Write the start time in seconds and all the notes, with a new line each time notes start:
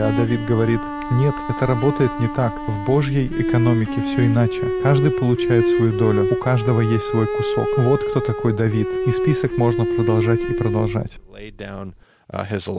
0.00 C#4
0.27 D4
3.31 E4
3.86 C#4
4.38 F#4
5.36 F4
5.90 F#4
6.41 G#4
8.70 F#4
9.50 F4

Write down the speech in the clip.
А Давид говорит, нет, это работает не так. В Божьей экономике все иначе. Каждый получает свою долю, у каждого есть свой кусок. Вот кто такой Давид. И список можно продолжать и продолжать.